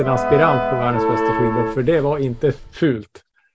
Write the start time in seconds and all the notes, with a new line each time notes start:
0.00 G#3 B3 B4 E5
0.87 A3 E4 A4 C#5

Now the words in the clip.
en aspirant på världens bästa skidlopp, för det var inte fult.